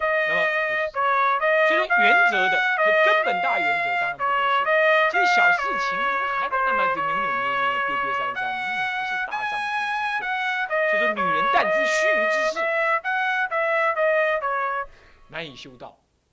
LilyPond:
\new Staff \with { instrumentName = "trumpet" } { \time 4/4 \tempo 4 = 129 dis''2 cis''4 dis''4 | f''4 fis''4 dis''4 f''4~ | f''4 cis''4 dis''4 f''4 | cis''2 c''4 cis''4~ |
cis''2 fis''2 | gis''2 fis''4 dis''4 | cis''4 dis''2 e''4 | fis''4 e''4 dis''4 cis''4 | }